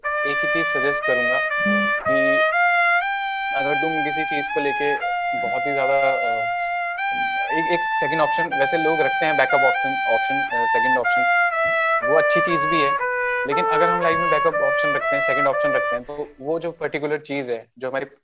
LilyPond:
\new Staff \with { instrumentName = "trumpet" } { \time 4/4 \tempo 4 = 120 d''2 dis''4 d''4 | dis''4 f''4 g''2~ | g''4 gis''4 f''2~ | f''2 g''4 a''4~ |
a''4 g''2 f''8 g''8~ | g''4 a''4 f''4 e''4 | d''4 cis''4 b'4 a'4 | cis''4 d''4 e''4 d''4 | }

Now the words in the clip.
एक ही चीज़ सजेस्ट करूँगा कि अगर तुम किसी चीज़ को लेके बहुत ही ज़्यादा एक एक सेकंड ऑप्शन वैसे लोग रखते हैं backup option option second option वो अच्छी चीज़ भी है, लेकिन अगर हम लाइफ में बैकअप ऑप्शन रखते हैं सेकंड ऑप्शन रखते हैं तो वो जो पर्टिकुलर चीज़ है, जो हमारी